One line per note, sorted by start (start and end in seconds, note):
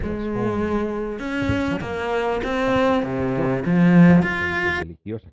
0.02 1.19 G#3
1.19 1.80 C#4
1.80 2.41 A#3
2.43 3.03 C4
3.03 3.64 C3
3.65 4.22 F3
4.22 4.83 F4